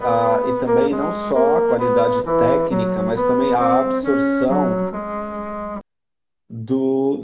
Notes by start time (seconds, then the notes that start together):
0.00 B3
0.66 A#3
0.91 G#3
1.33 A#3
1.77 B3
2.25 E3
2.69 F#3
3.14 B3
3.57 C4
4.02 C#4
4.49 F#3
4.91 G#3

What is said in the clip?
a... e também não só a qualidade técnica, mas também a absorção do